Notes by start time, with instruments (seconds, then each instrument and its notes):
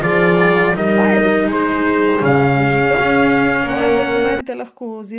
0.00 double bass F3, cello F4, horn G#4, trumpet D5
0.74 double bass G3, cello D#4, horn A#4, trumpet D#5
1.46 double bass G#3, horn G#4, trumpet C5
2.19 double bass C#3, cello C#4, trumpet F5
2.98 double bass C#4
3.63 double bass A#3, horn A#4, trumpet F#5